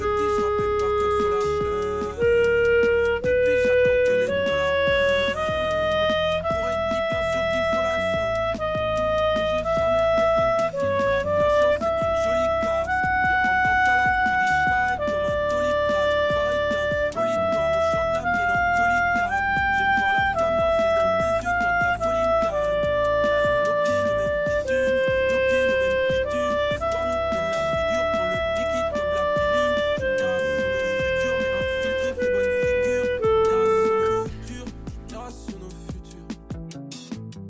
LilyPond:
\new Staff \with { instrumentName = "clarinet" } { \time 4/4 \tempo 4 = 56 gis'2 ais'4 b'4 | cis''4 dis''4 e''2 | dis''4 e''4 cis''8 d''8 e''4 | fis''2 d''2 |
e''4 f''4 g''4 e''4 | f''8 e''8 d''2 c''4~ | c''8 d''8 e''2 d''4 | c''2 b'4 a'4 | }